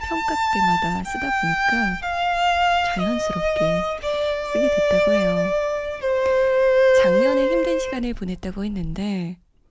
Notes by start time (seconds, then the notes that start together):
0.00 A5
1.04 G5
2.01 F5
2.98 D#5
4.02 D5
6.01 C5